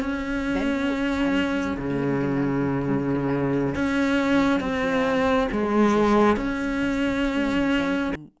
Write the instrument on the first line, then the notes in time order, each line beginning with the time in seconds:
cello
0.00 C#4
1.77 C#3
3.75 C#4
4.60 C4
5.51 G#3
6.36 C#4